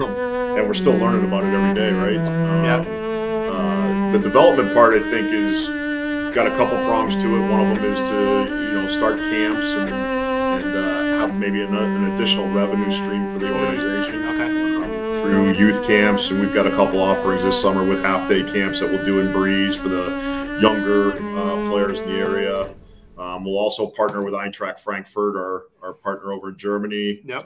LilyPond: \new Staff \with { instrumentName = "cello" } { \time 4/4 \tempo 4 = 85 b4 fis4 g8 fis8 e4 | a4 g4 d'4 dis'4 | d'4 c'4 g4 c'4 | d'4 dis'8 d'8 c'4 d'4 |
g2. c'8 d'8 | dis'4 a4 b4 cis'4 | b4 cis'4 d'2 | cis'4 d'4 gis4 a4 | }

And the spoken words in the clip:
Um, and we're still learning about it every day, right? Um, yeah. Uh, the development part, I think, is got a couple prongs to it. One of them is to you know start camps and and uh, have maybe an, an, additional revenue stream for the mm, organization. Okay. Um, through youth camps, and we've got a couple offerings this summer with half day camps that we'll do in Breese for the younger uh, players in the area. Um, we'll also partner with Eintracht Frankfurt, our, our partner over in Germany, yep.